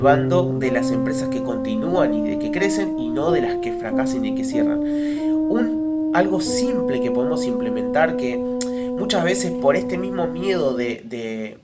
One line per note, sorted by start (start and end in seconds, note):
0.00 0.63 C3
0.63 1.92 C4
1.93 2.57 D4
2.57 3.21 D#4
3.26 3.89 F4
3.89 4.52 C4
4.52 5.16 D4
5.16 6.45 D#4
6.46 10.96 B3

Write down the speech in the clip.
bando de las empresas que continúan y de que crecen y no de las que fracasan y que cierran? Un, algo simple que podemos implementar que muchas veces por este mismo miedo de,